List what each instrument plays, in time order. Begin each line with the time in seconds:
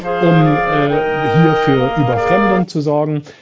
0.00 bassoon F3, clarinet G#4, oboe C5, flute F5
0.44 oboe D5
0.88 bassoon D#3, clarinet A#4, oboe D#5, flute G5
1.76 bassoon A#3, flute F5
2.16 clarinet G#4, oboe D5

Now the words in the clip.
um äh, hier für Überfremdung zu sorgen.